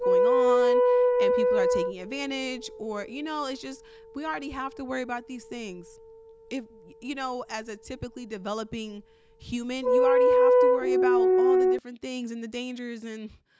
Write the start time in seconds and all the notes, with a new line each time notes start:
0.00 B4
1.95 A4
9.82 B4
10.81 F#4